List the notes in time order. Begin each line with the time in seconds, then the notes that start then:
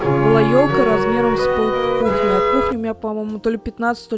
0.00 C#3 F4 G#4 C#5
0.68 F#3 F#4 A#4
1.37 B3 B4 D#5
1.73 A#3
2.04 G#3 G#4 E5